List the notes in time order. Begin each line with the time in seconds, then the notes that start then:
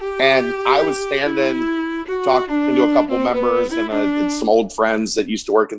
0.00 G4
1.24 E4
2.07 F#4
2.48 D4
3.08 C4
3.33 B3
3.70 E4
3.90 D4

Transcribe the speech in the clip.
And I was standing talking to a couple members and uh, some old friends that used to work in